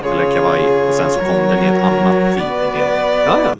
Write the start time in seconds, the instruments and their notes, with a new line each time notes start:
0.00 cello C#3, trombone F4, violin G#4 C#5
1.18 cello F#3, trombone F#4, violin A#4
2.38 cello B3, violin B4 D5